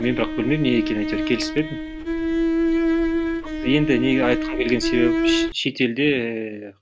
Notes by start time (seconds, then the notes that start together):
0.00 D#4
2.05 E4
3.45 D#4
4.81 E4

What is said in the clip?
мен бірақ білмеймін не екенін әйтеуір келіспедім енді неге айтқым келген себебі шетелде